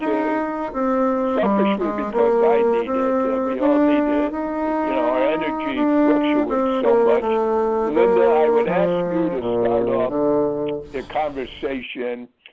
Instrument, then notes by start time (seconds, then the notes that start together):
bassoon
0.00 D#4
0.73 C4
1.42 G3
1.78 G#3
2.12 A#3
2.85 C4
3.59 D4
4.31 D#4
5.75 D4
6.49 C4
6.83 A#3
7.20 A3
7.93 A#3
8.66 F3
9.39 A#2
10.08 D3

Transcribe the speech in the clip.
to, selfishly because I need it. Uh, we all need to, you know, our energy fluctuates so much. Linda, I would ask you to start off the conversation,